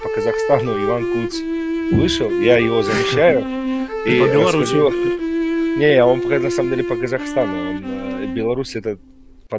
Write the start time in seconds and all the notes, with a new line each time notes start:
0.00 A4
0.65 G4
0.98 F4
1.31 E4
2.28 F4
2.58 G4
3.23 C4
3.88 A4
4.54 G4
4.88 F4
5.18 E4
5.85 F4
7.16 D4
7.82 C4